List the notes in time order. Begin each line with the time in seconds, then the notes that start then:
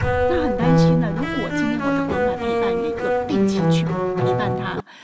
0.01 B3
0.61 E3
1.22 E4
1.49 D4
1.79 C#4
2.12 B3
2.38 A#3
2.99 B3
3.29 G3
3.58 E3
3.90 F#3
4.19 B2